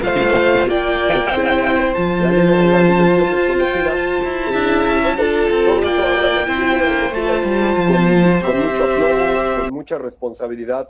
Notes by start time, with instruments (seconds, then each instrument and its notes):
0.00 cello A3, viola F4, violin C5 F5
0.66 cello A#3, violin D5 G5
1.30 cello C4, viola E4, violin C5
1.93 cello F3, viola F4, violin A5
3.24 cello F4
3.58 violin G5
3.91 violin A5
4.24 cello E4
4.51 cello D4, viola E4, violin E5
4.87 cello C#4
5.17 cello D4, viola F4, violin A4
5.50 cello C4
5.82 cello A#3, violin D5 G5
6.46 cello C4, viola E4, violin C5
6.79 cello A#3
7.10 cello A3, viola F4, violin A5
7.43 cello G3
7.76 cello F3
8.40 cello C4, viola G4, violin E5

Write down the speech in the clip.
este, este, la Liga de la Dimensión Desconocida. Eh, bueno, todo eso ahora nos tiene, nos tiene aquí con, con, mucho aplomo, con mucha responsabilidad